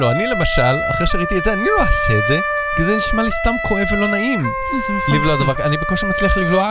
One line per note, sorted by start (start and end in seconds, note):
0.00 1.09 E5
1.09 3.30 D5
3.30 4.41 E5
4.43 5.54 C5
5.55 6.62 D5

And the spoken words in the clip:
לא. אני למשל, אחרי שראיתי את זה, אני לא אעשה את זה, כי זה נשמע לי סתם כואב ולא נעים. מפגר. לבלוע דבר כזה. אני בקושי מצליח לבלוע